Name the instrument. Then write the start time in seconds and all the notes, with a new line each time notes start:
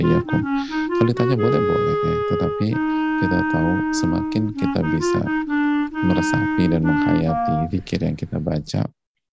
clarinet
0.00 F4
0.24 D#4
0.41 C#4
0.68 D#4
0.87 F4
1.13 F#4
1.35 G#4
2.68 D#4
4.53 C#4
4.79 D#4
4.98 F4
5.22 D#4
5.45 D4
5.91 D#4
6.79 D4
7.23 A#3